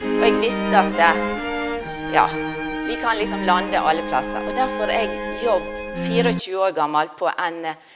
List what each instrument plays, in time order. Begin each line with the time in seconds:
0.00 cello G#3, viola C4, violin D#4 G#4
0.42 cello G3, viola D#4, violin A#4 D#5
0.90 cello G#3, violin C5 F5
1.34 cello A#3, viola D4, violin A#4
1.80 cello D#3, viola D#4, violin G5
2.71 cello D#4
3.21 cello G3, violin A#5
3.65 cello G#3, violin C5 G#5
5.93 cello F3, viola C4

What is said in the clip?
Og jeg visste at ja, vi kan liksom lande alle plasser. Og derfor er jeg jobb 24 år gammel på en eh,